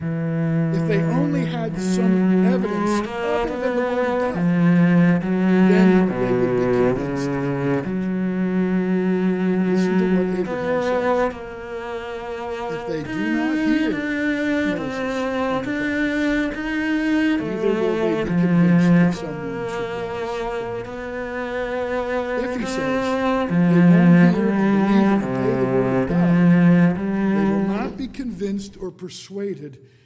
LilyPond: \new Staff \with { instrumentName = "cello" } { \time 4/4 \tempo 4 = 69 e2 fis4 gis8 ais8 | b4 f4 fis4 b,4 | cis4 fis2. | b4 ais2 dis'4 |
d'4 c'4 d'4 dis'4 | a4 f4 ais2 | b2 c'4 f4 | g4 c4 f4 g4 | }